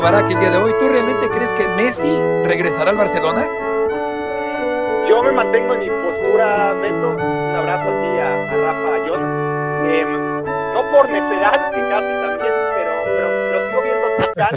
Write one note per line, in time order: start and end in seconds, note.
0.00 0.65 A2
0.00 0.32 C#4
0.00 0.63 E4
0.00 0.32 A4
0.33 0.65 D4
0.33 0.65 B4
0.64 0.97 A3
0.64 1.29 E4
0.64 1.95 A4
0.64 1.30 C#5
0.97 1.30 G#3
1.29 1.96 F#3
1.29 1.95 F#4
1.29 1.95 D5
1.95 2.61 E3
1.95 2.60 B3
1.95 2.60 G#4
1.95 3.88 E5
2.60 2.93 A3
2.60 2.93 C#4
2.60 4.55 A4
2.93 3.24 B3
2.93 3.26 D4
3.24 3.56 C#4
3.24 3.58 E4
3.58 3.91 A3
3.58 3.90 C#4
3.88 4.23 D4
3.88 5.86 D4
3.88 5.19 F#5
4.26 4.58 C#4
4.58 4.87 B3
4.58 5.89 B4
4.87 5.19 A3
5.21 5.83 G3
5.21 7.17 E5
5.83 6.16 A3
5.83 6.18 C#4
5.83 7.82 A4
6.19 6.52 G3
6.19 6.53 B3
6.54 6.86 F#3
6.54 7.17 C#4
6.86 7.19 E3
7.17 7.82 D3
7.17 8.47 D4
7.17 7.80 F#5
7.80 8.48 G3
7.80 8.47 B4
7.80 9.11 E5
8.48 9.13 A3
8.48 9.12 C#4
8.48 11.07 A4
9.12 9.77 D3
9.12 10.43 F#4
9.12 10.43 D5
9.77 10.43 D4
10.43 11.07 C#4
10.43 11.09 E4
10.43 11.72 A5
11.07 11.40 D4
11.07 11.72 F#4
11.07 13.68 D5
11.42 11.74 C#4
11.72 12.39 B3
11.72 12.38 G4
11.72 12.37 G5
12.39 13.04 A3
12.39 13.04 A4
12.39 12.71 F#5
12.71 14.34 E5
13.04 13.69 G3
13.04 13.70 B4
13.69 14.34 A3
13.69 14.34 A4
13.69 14.34 C#5